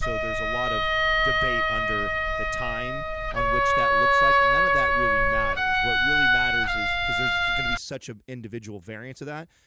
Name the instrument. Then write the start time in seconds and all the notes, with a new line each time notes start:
oboe
0.01 D#5
3.34 C#5
5.56 F#5
6.67 F5